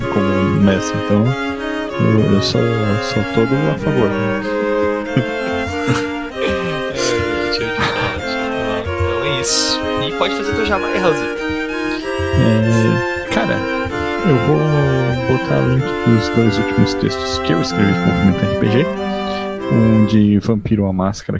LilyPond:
<<
  \new Staff \with { instrumentName = "violin" } { \time 4/4 \tempo 4 = 95 cis''4 dis''4 f''8 dis''8 cis''8 dis''8 | f''2 dis''8 cis''8 c''4 | f''2 dis''4 f''4 | g''4 f''8 dis''8 cis''4 dis''4 |
f''8 fis''8 gis''4 g''8 gis''8 ais''4 | a''4 g''4 f''4 g''4~ | g''4 f''2 e''4 | f''4 d''8 c''8 d''4 c''4 | }
  \new Staff \with { instrumentName = "clarinet" } { \time 4/4 gis'1 | cis''4. c''8 ais'4 gis'4 | c''4 ais'4 c''4 ais'4~ | ais'4 c''4 ais'4. gis'8~ |
gis'4 ais'2 c''4~ | c''4. ais'8 a'4 d''4 | c''8 ais'8 a'4 g'2 | a'4 g'2. | }
  \new Staff \with { instrumentName = "clarinet" } { \time 4/4 f'4 dis'4 cis'8 dis'8 f'8 fis'8 | gis'4 cis'4 dis'2~ | dis'8 c'8 d'4 g'4 f'4 | dis'4 c'4 f'4 dis'4 |
cis'8 dis'8 f'4 dis'8 f'8 g'4 | f'4 e'4 f'2 | e'4 f'4 d'4 c'4~ | c'4. b16 a16 b4 e'4 | }
  \new Staff \with { instrumentName = "cello" } { \time 4/4 cis'4 c'4 cis'4 cis4 | cis'8 c'8 ais8 gis8 g4 gis4 | a4 ais4 c'4 d'4 | dis'4 a4 ais4 c'4 |
cis'4 d'4 dis'4 e'4 | f'4 c'4 d'8 c'8 ais4 | c'4 d'4 b4 c'4 | f4 g2 c4 | }
>>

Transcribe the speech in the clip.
como mestre. Então, eu, eu sou, sou todo a favor. Ai, ai, show de bola, show de bola. Então é isso. E pode fazer teu jabá aí, Raulzito. É, cara, eu vou botar link dos dois últimos textos que eu escrevi pro Movimento RPG. Um de Vampiro a Máscara